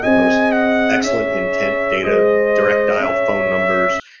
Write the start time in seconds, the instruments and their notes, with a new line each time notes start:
0.00 tuba C4, trombone G#4, horn D#5, trumpet G#5
0.51 trumpet F#5
1.02 tuba C#4, horn C#5, trumpet E5
2.03 tuba G#3, horn C5, trumpet D#5
3.00 tuba C#4, horn C#5, trumpet E5